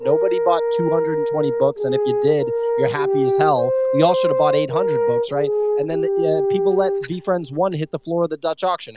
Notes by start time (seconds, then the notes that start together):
0.00 A#4
1.76 G#4
2.37 A#4
2.95 G4
3.55 C5
4.70 A#4
5.29 G#4
5.90 G4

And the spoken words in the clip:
Nobody bought 220 books, and if you did, you're happy as hell. We all should have bought 800 books, right? And then the, uh, people let VeeFriends one hit the floor of the Dutch auction,